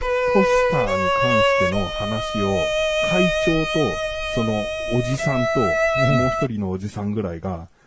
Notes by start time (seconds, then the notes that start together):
0.01 B4
0.86 C#5
1.71 D#5
5.18 E5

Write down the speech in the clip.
ポスターに関しての話を会長とそのおじさんともう一人のおじさんぐらいが、